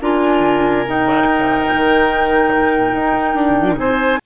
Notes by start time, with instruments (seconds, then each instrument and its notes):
0.00 bassoon D4, clarinet F4, oboe A#4, flute G#5
0.86 clarinet D#4, bassoon D#4, flute G5
1.73 bassoon D#3
2.92 bassoon D#4
3.34 bassoon D4
3.77 bassoon C4, oboe C5, flute G#5